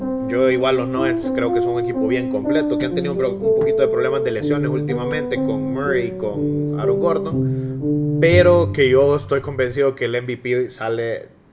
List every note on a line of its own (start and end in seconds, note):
0.00 0.96 C4
0.96 1.21 E4
1.23 1.47 C4
1.47 1.93 F4
1.93 2.42 C4
2.44 2.90 D4
2.90 3.14 F3
3.15 3.39 G3
3.41 4.39 A3
4.40 4.88 D3
4.88 5.35 B3
5.35 5.83 C4
5.84 6.33 F#3
6.33 6.81 D3
6.81 7.30 G3
7.31 7.79 C3
7.79 8.28 D3
8.29 8.78 G2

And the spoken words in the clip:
yo igual los Nuggets creo que son un equipo bien completo, que han tenido un, pro- un poquito de problemas de lesiones últimamente con Murray y con Aaron Gordon, pero que yo estoy convencido que el MVP sale